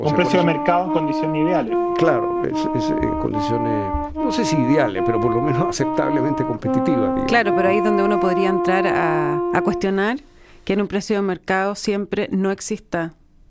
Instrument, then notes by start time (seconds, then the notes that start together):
saxophone
0.00 D4
0.82 D#4
1.64 F4
2.46 D#4
3.28 D4
4.11 D#4
4.91 F4
5.74 D#4
6.60 C4
7.40 F4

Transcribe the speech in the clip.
Un precio de mercado en condiciones ideales. Claro, es, en condiciones, no sé si ideales, pero por lo menos aceptablemente competitivas. Claro, pero ahí es donde uno podría entrar a, a cuestionar que en un precio de mercado siempre no exista